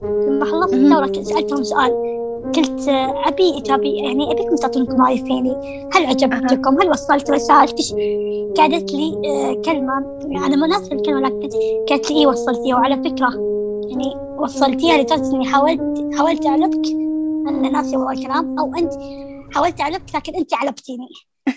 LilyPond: \new Staff \with { instrumentName = "tuba" } { \time 4/4 \tempo 4 = 99 gis4 g4 gis4 ais4 | c'4 cis'4 gis4 ais4 | c'4 cis'4 c'4 cis'4 | ais4 gis4 g4 gis4 |
cis'4 fis4 gis4 a4 | ais4 c'4 gis4 cis'4 | c'8 ais8 c'4 d'4 dis'4~ | dis'4 c'2 cis'4 | }